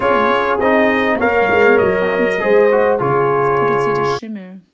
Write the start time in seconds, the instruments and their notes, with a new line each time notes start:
0.00 tuba C#4, trombone F4, horn G#4, trumpet C#5
0.59 tuba C4, trombone D#4, trumpet D#5
1.17 tuba A#3, trombone A#4, horn C#5, trumpet F5
1.50 tuba G#3
1.78 tuba F#3, trumpet D#5
2.39 tuba G#3, trombone G#4, horn C5
2.71 trombone F#4
2.99 tuba C#3, trombone F4, horn G#4, trumpet C#5